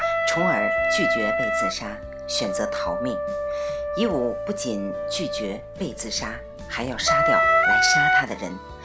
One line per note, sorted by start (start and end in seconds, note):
0.00 1.74 E5
1.74 7.03 D5
7.06 7.63 E5
7.63 8.21 F#5